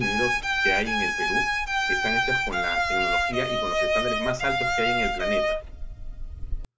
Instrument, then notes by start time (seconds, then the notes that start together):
violin
0.00 G#5
0.42 G5
0.86 G#5
1.66 G5
2.52 F5
3.32 D#5
4.39 F5
5.19 D#5